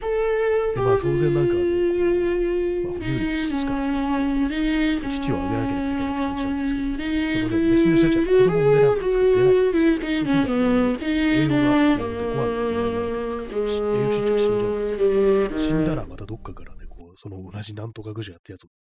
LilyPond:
\new Staff \with { instrumentName = "viola" } { \time 4/4 \tempo 4 = 120 a'4. g'8 f'2~ | f'2 dis'4 cis'4~ | cis'4 dis'4 cis'2~ | cis'2 dis'4 e'4~ |
e'8 fis'8 gis'4 fis'4. e'8 | dis'8 cis'8 b4 dis'4 d'4 | ais2. gis4~ | gis2 g4 dis4 | }